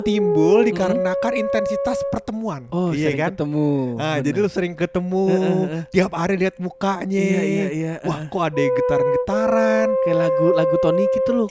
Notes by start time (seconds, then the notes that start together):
0.00 G#4
0.76 C#5
2.24 C5
8.52 B4
9.29 C5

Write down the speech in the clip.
timbul dikarenakan intensitas pertemuan. Oh, iya sering kan? ketemu. Nah, jadi lu sering ketemu heeh. tiap hari lihat mukanya. Iya, iya, iya. Wah, kok ada getaran-getaran. kayak lagu lagu Tony gitu loh.